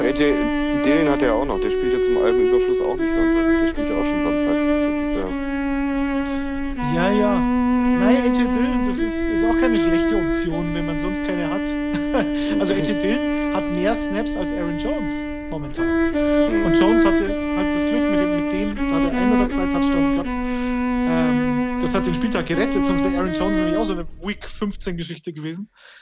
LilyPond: \new Staff \with { instrumentName = "viola" } { \time 4/4 \tempo 4 = 80 d'2 fis'2 | e'4 d'2 cis'4~ | cis'4 b2. | e'2 d'2~ |
d'1~ | d'4 e'8 d'8 e'4 d'4~ | d'4 cis'8 b8 cis'4 b4~ | b2 cis'4 dis'4 | }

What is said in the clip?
AJ Dylan hat er auch noch. Der spielt ja zum Albenüberfluss auch nicht Sonntag. Der spielt ja auch schon Samstag. Das ist ja. Ja, ja. Nein, AJ Dillon, das ist, ist auch keine schlechte Option, wenn man sonst keine hat. also AJ Dillon hat mehr Snaps als Aaron Jones momentan. Mhm. Und Jones hatte halt das Glück, mit dem, mit dem da hat er ein oder zwei Touchdowns gehabt. Ähm, das hat den Spieltag gerettet, sonst wäre Aaron Jones nämlich auch so eine Week 15 Geschichte gewesen.